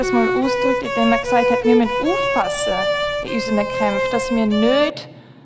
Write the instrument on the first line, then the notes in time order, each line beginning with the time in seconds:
violin
0.01 F#4
0.42 B4
0.83 C#5
1.24 B4
1.62 A4
1.84 B4
2.04 C#5
2.43 D5
3.26 C5
4.51 D5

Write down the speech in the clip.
das mal ausgedrückt, indem er gesagt hat, wir müssen aufpassen in unseren Kämpfen, dass wir nicht